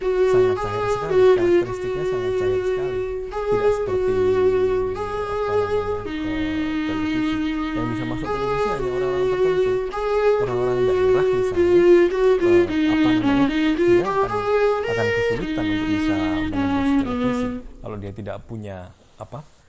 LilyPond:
\new Staff \with { instrumentName = "viola" } { \time 4/4 \tempo 4 = 109 fis'4 gis'4 fis'8 f'8 fis'4~ | fis'2 gis'4 fis'4~ | fis'4 gis'2 dis'4~ | dis'2. gis'4 |
fis'2 gis'4 fis'4~ | fis'4 f'4 fis'8 f'8 dis'4 | cis'8 dis'8 f'8 g'8 gis'4 ais'4 | dis'2 cis'4 b4 | }